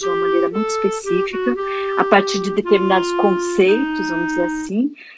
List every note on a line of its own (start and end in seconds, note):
0.01 0.51 G4
0.51 1.03 A4
1.03 1.29 G4
1.29 1.55 F#4
1.55 2.59 G4
2.63 3.64 F4
3.64 4.68 D#4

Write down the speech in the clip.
de uma maneira muito específica, a partir de determinados conceitos, vamos dizer assim,